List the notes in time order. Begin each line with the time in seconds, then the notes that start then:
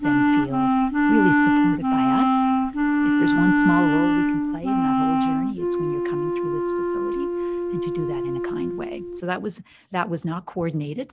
0.00 D4
0.47 C4
0.90 D4
1.78 C4
2.73 D4
4.62 C4
5.53 F4